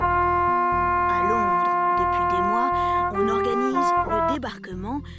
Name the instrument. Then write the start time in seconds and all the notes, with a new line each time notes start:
trombone
0.00 F4
3.13 G4
3.74 F4
4.08 E4